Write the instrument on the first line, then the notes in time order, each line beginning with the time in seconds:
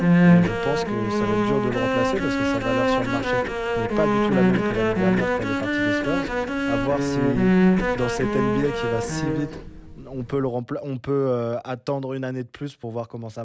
cello
0.00 F3
0.46 A#3
0.86 G#3
1.73 C4
2.19 C#4
2.61 C4
3.05 C#4
3.23 B3
3.47 A#3
3.89 G#3
4.32 F#3
4.56 G#3
4.74 A3
4.96 F#3
5.20 B3
5.43 C#4
5.63 D4
6.05 C#4
6.27 B3
6.47 C#4
6.92 C#3
7.35 F#3
7.80 B3
7.98 A#3
8.22 G#3
8.65 A#3
9.08 D#3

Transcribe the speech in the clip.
Et je pense que ça va être dur de le remplacer parce que sa valeur sur le marché n'est pas du tout la même que l'année dernière quand il est parti des Spurs. À voir si dans cette NBA qui va si vite, on peut, le on peut euh, attendre une année de plus pour voir comment ça